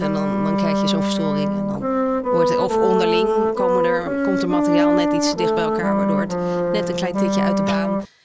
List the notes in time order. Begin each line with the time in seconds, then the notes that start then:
0.00 G3
1.80 C4
2.23 B3
2.67 A3
3.54 B3
4.04 C#4
4.48 D4
5.36 A3
5.81 G3
6.28 F3
7.13 G3